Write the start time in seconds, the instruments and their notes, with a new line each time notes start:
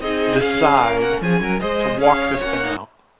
0.00 cello C4, viola D#4, violin G#4 D#5
0.39 cello C#4, viola C#4, violin F5
0.80 cello A#3, violin A#4
1.01 violin F#5
1.21 cello F3, violin G#4 G#5
1.40 cello F#3, violin A#4
1.60 cello G#3, viola G#4, violin C5 D#5
1.97 cello C#4, violin C#5 F5
2.40 cello A#3, viola C#4, violin F#5
2.63 viola D#4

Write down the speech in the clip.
decide to walk this thing out.